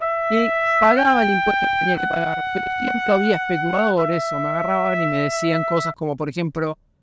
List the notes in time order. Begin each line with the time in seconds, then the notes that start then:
0.00 E5
0.96 G5
1.96 F#5
3.97 E5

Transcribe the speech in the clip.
y pagaba el impuesto que tenía que pagar. Pero siempre había especuladores o me agarraban y me decían cosas como, por ejemplo,